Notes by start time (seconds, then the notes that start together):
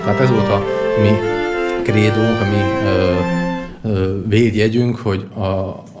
0.00 G3 G4 A#4 E5
0.33 D5
0.60 A3 A4 C5
0.95 F4
1.21 D4 F5
1.52 C4
1.87 A#3 D5 G5
2.46 C4 E4 C5
3.05 F3 C4 A5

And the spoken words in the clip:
Tehát ez volt a mi krédónk, a mi ö, ö, védjegyünk, hogy a,